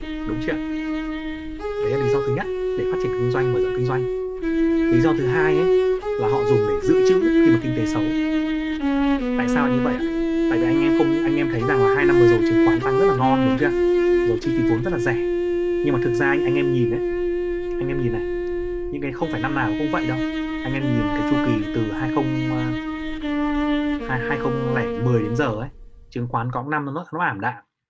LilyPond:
\new Staff \with { instrumentName = "viola" } { \time 4/4 \tempo 4 = 75 dis'2 gis'4 fis'4~ | fis'4. e'4 fis'4 gis'8~ | gis'8 fis'8 e'8 dis'4. cis'8 b8~ | b8 e'2 g'8 f'8 e'8 |
g'8 c'8 f'4 e'8 f'4.~ | f'1 | dis'2 d'4 dis'4~ | dis'4 d'4 ais2 | }